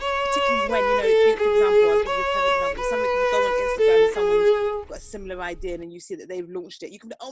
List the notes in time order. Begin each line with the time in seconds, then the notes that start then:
0.00 C#5
0.69 B4
1.02 A4
1.38 G#4
2.06 C#5
2.77 B4
3.77 A4
4.14 G#4